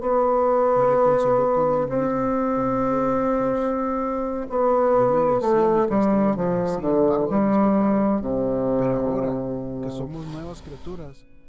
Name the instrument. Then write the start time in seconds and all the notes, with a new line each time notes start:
bassoon
0.00 B3
1.88 C4
4.49 B3
5.40 A3
5.88 G3
6.35 F3
6.81 D3
7.30 G3
8.21 C3